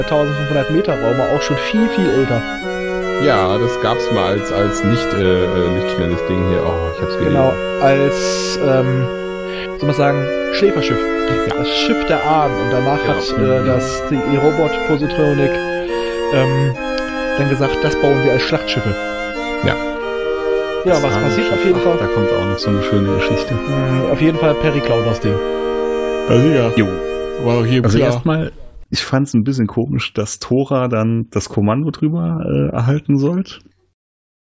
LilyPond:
<<
  \new Staff \with { instrumentName = "violin" } { \time 4/4 \tempo 4 = 69 dis''4 e''4 fis''4. e''8 | dis''4 e''4 dis''4 cis''4~ | cis''2.~ cis''16 d''8.~ | d''16 e''4 f''4 g''4 e''8.~ |
e''16 f''4 gis''4 ais''4 gis''8.~ | gis''16 g''4 f''4.~ f''16 dis''4 | f''4 d''4 dis''2 | d''4 dis''2. | }
  \new Staff \with { instrumentName = "clarinet" } { \time 4/4 c''4 cis''2 b'8 ais'8 | b'4. ais'8 b'2 | ais'2.~ ais'16 b'8.~ | b'16 a'2 g'4.~ g'16~ |
g'16 a'8 ais'8 c''4 cis''4 c''8.~ | c''16 g'4 c''4 ais'4.~ ais'16 | c''4 ais'4 g'4 f'4~ | f'4 g'2. | }
  \new Staff \with { instrumentName = "viola" } { \time 4/4 gis'2 cis'4 fis'4~ | fis'4 e'4 fis'4 gis'4 | fis'1~ | fis'16 e'4 d'2 c'8.~ |
c'4~ c'16 f'2 dis'8.~ | dis'2~ dis'16 d'8. g'4 | f'2 dis'8 d'8 c'4 | ais1 | }
  \new Staff \with { instrumentName = "bassoon" } { \time 4/4 gis4 cis'8 b8 ais8 gis8 fis4 | b8 ais8 gis4 fis4 e4 | fis2.~ fis16 b8 cis'16~ | cis'4~ cis'16 d'4 b4 c'8.~ |
c'16 a4 f4 ais4 c'8.~ | c'16 ais4 gis4 ais4 dis8. | a4 ais4 c'8 ais8 gis8 f8 | ais8 ais,8 dis2. | }
>>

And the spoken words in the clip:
1500 Meter Raume auch schon viel, viel älter. Ja, das gab's mal als, als nicht äh, äh, lichtschnelles Ding hier. Oh, ich hab's gelesen. Genau, als, ähm, soll man sagen, Schläferschiff. Ja. Das Schiff der Ahnen. Und danach Genau. hat äh, Mhm. das die Robot Positronic ähm, dann gesagt, das bauen wir als Schlachtschiffe. Ja. Ja, Das was passiert auf jeden Ach, Fall? Da kommt auch noch so eine schöne Geschichte. Hm, auf jeden Fall Perry klaut das Ding. Also ja. Jo. War hier Also klar. erstmal, ich fand es ein bisschen komisch, dass Tora dann das Kommando drüber äh, erhalten sollte.